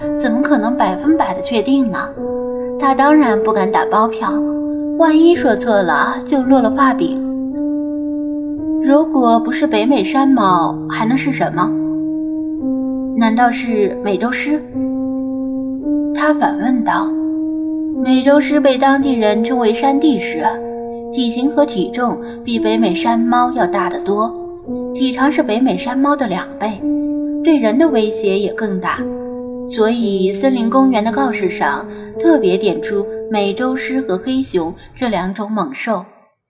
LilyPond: \new Staff \with { instrumentName = "tuba" } { \time 4/4 \tempo 4 = 56 d'4 cis'4 b4 a4 | d'4 b4 c'4 d'4 | dis'4.~ dis'16 dis4 dis'4 c'16~ | c'8. b4 c'4 d'4 dis'16~ |
dis'8. c'4 ais2~ ais16~ | ais4 e'4 f'4 b4 | cis'4 d'4 a4 b4 | g4 gis4 a2 | }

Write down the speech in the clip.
怎么可能百分百的确定呢？他当然不敢打包票，万一说错了，就落了发饼。如果不是北美山猫，还能是什么？难道是美洲狮？他反问道。美洲狮被当地人称为山地狮，体型和体重比北美山猫要大得多，体长是北美山猫的两倍，对人的威胁也更大。所以，森林公园的告示上特别点出美洲狮和黑熊这两种猛兽。